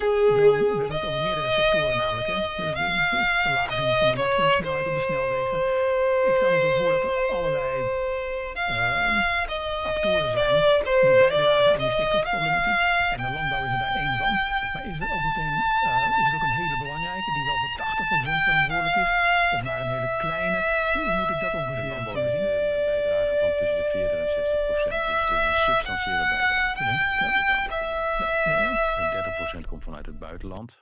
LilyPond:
\new Staff \with { instrumentName = "violin" } { \time 4/4 \tempo 4 = 65 gis'4 dis''2 f''4 | dis''8 cis''8 c''2.~ | c''4~ c''16 f''4 dis''4 d''8 c''16~ | c''16 d''8 dis''8 f''4 g''4.~ g''16~ |
g''16 a''2 ais''4 a''8 g''16~ | g''16 f''4 e''2~ e''8. | d''2. e''4 | fis''4 g''4 e''2 | }